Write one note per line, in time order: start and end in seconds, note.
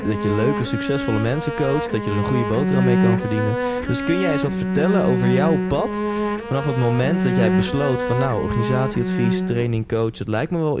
0.00 0.64 G#3
0.64 1.28 C#4
1.28 1.89 A#3
1.89 2.53 G#3
2.56 3.19 F#3
3.19 3.82 B3
3.85 4.46 C#4
4.46 5.74 F#3
5.75 6.39 G#3
6.39 7.03 A#3
7.03 7.65 F#3
7.65 8.29 B3
8.30 8.94 G#3
8.94 9.58 F#3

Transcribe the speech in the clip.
dat je leuke, succesvolle mensen coacht, dat je er een goede boterham mee kan verdienen. Dus kun jij eens wat vertellen over jouw pad vanaf het moment dat jij besloot van nou, organisatieadvies, training, coach, het lijkt me wel